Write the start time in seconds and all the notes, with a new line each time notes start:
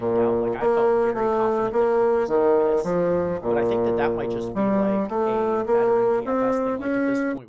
0.00 A#2
0.60 A#3
1.13 A3
1.72 A#3
2.27 D#3
2.83 F3
3.41 A#2
4.54 G3
5.08 A3
5.66 A#3
6.25 C4
6.79 C#4